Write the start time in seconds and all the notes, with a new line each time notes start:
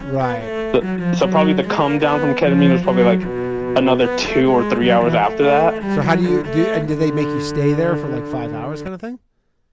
0.00 C#4
0.20 B3
0.40 A3
0.82 F#3
0.99 F3
1.23 F#3
1.64 G#3
1.81 A#3
2.00 B3
2.44 F3
2.82 F#3
3.25 B2
4.01 B3
4.26 A3
4.45 G#3
4.81 F#3
5.02 E3
5.23 A3
5.81 G3
6.04 F#3
6.27 D3
6.44 A3
6.85 D3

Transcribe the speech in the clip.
Right. The, so probably the come down from ketamine was probably like another two or three hours after that. So how do you do? And do they make you stay there for like five hours, kind of thing?